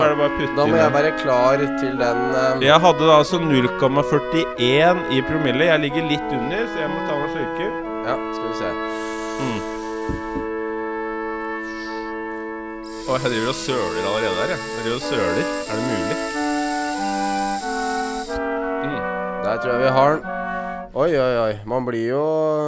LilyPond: <<
  \new Staff \with { instrumentName = "flute" } { \time 4/4 \tempo 4 = 92 cis''4 dis''4 e''4 fis''8 e''8 | dis''4 cis''4 dis''4 b'4 | e''4 fis''4 gis''2 | e''2. cis''4~ |
cis''1 | b'4 cis''2 d''4 | e''4 fis''4 g''4 fis''4 | e''4 d''2 cis''4 | }
  \new Staff \with { instrumentName = "oboe" } { \time 4/4 gis'2. fis'4 | b'4 ais'4 b'4 gis'4~ | gis'4 b'2. | cis''2. a'4~ |
a'1 | b'4 a'2 gis'4 | a'2 b'4 fis'4 | g'8 fis'4. f'4 fis'4 | }
  \new Staff \with { instrumentName = "clarinet" } { \time 4/4 e'4 dis'4 cis'2 | dis'8 e'8 fis'2 e'4~ | e'4 dis'4 e'2~ | e'1~ |
e'1~ | e'2. d'4 | e'4 d'2 c'4 | cis'4 fis4 gis4 ais4 | }
  \new Staff \with { instrumentName = "bassoon" } { \time 4/4 cis'4 c'4 cis'4 ais4 | b4 fis4 b4 e'4 | cis'4 b8 a8 gis8 fis8 e4 | a1~ |
a1 | gis4 a2 b4 | cis'4 d'4 g4 a4 | ais4 b4 b,4 fis4 | }
>>